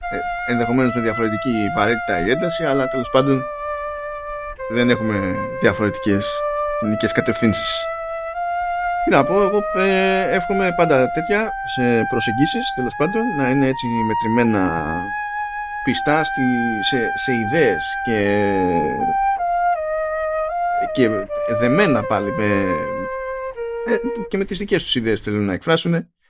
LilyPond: \new Staff \with { instrumentName = "flute" } { \time 4/4 \tempo 4 = 79 f''4 e''4 f''4 e''4 | d''2 c''2 | d''4 e''2 f''4 | d''8 dis''8 f''2 g''4~ |
g''4 gis''4 ais''4 gis''4~ | gis''4 g''2. | gis''4 g''8 f''8 dis''4 f''8 dis''8 | d''4 c''2 ais'4 | }